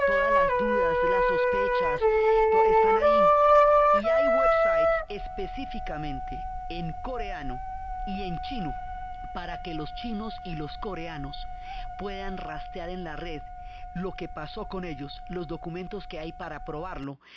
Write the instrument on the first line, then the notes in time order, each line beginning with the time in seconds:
flute
0.00 C#5
0.48 B4
2.00 A4
3.00 D5
4.02 E5
5.01 F#5